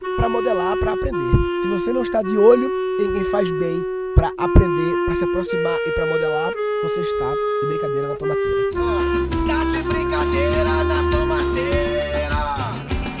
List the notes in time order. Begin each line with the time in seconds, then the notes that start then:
0.01 F#4
1.09 F4
2.21 F#4
4.37 F4
5.46 A#4
6.55 G#4
8.20 G4
8.73 F4
9.28 E4
9.82 F4